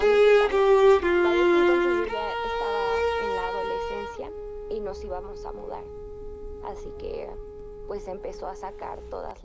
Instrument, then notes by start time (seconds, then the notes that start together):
violin
0.00 G#4
0.51 G4
1.02 F4
2.08 A#4
4.15 G#4